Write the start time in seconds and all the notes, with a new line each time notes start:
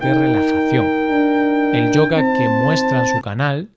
0.00 D#4 A#4 G5
1.08 D4
2.14 C4 C5 A5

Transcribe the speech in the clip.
de relajación. El yoga que muestra en su canal